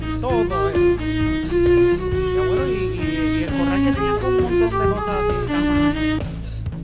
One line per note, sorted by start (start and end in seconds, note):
0.01 0.25 D#4
0.29 0.50 F4
0.50 0.72 G4
0.72 0.97 F4
0.99 1.49 D#4
1.50 1.98 F4
1.98 2.97 F#4
2.98 3.47 D#4
3.49 3.96 C#4
3.96 4.20 G#4
4.21 4.46 F#4
4.49 4.71 F4
4.71 4.96 G4
4.96 5.46 G#4
5.47 5.94 D4
5.94 6.19 D#4